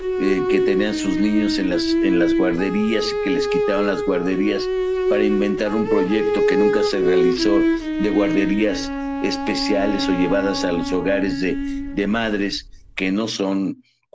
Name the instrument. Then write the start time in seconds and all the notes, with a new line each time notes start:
viola
0.00 F#4
0.86 D#4
1.72 E4
2.57 G#4
4.30 F#4
5.65 G#4
5.86 A4
6.08 G#4
6.92 F#4
7.37 E4
7.81 D#4
8.67 C#4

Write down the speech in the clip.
eh, que tenían sus niños en las, en las guarderías y que les quitaban las guarderías para inventar un proyecto que nunca se realizó de guarderías especiales o llevadas a los hogares de, de madres que no son,